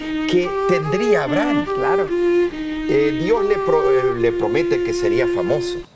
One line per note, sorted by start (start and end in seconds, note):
0.00 0.42 D#4
0.44 0.83 G4
0.83 1.25 G#4
1.25 1.66 D4
1.66 2.07 G4
2.08 2.50 F4
2.51 3.34 D#4
3.34 4.16 G4
4.16 5.83 F4